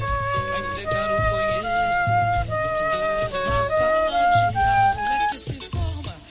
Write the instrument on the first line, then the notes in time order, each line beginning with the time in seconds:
flute
0.00 C#5
0.83 D#5
1.63 F5
2.48 D#5
3.30 C#5
3.69 D#5
4.10 F5
4.54 G5
4.95 G#5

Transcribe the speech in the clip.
a entregar o conhecimento. Na sala de aula é que se forma